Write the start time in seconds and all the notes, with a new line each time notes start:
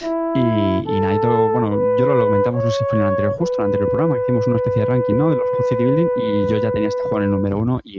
0.01 E4
0.85 A4
1.69 B4
2.52 C#5
3.38 B4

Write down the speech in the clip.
Y, y nada, bueno, yo lo, comentamos, no sé si fue en el anterior, justo en el anterior programa, que hicimos una especie de ranking, ¿no? De los City Building y yo ya tenía este juego en el número uno y